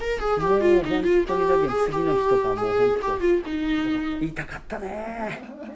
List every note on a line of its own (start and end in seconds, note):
0.00 0.19 A#4
0.19 0.40 G#4
0.40 0.60 G4
0.60 0.82 F4
0.84 1.03 D#4
1.03 1.25 F4
1.28 1.69 G4
1.69 1.90 G#4
1.92 2.56 G4
2.57 3.00 G#4
3.02 3.20 G4
3.20 3.42 F4
3.45 4.32 D#4